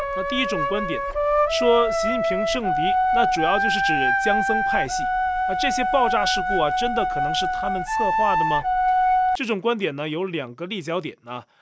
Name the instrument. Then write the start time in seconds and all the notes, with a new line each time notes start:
flute
0.00 C#5
1.14 D5
1.46 E5
2.61 F#5
3.36 G5
4.87 F#5
7.86 A5
8.61 F#5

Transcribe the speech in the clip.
那第一种观点说，习近平政敌，那主要就是指江曾派系啊。这些爆炸事故啊，真的可能是他们策划的吗？这种观点呢，有两个立脚点啊：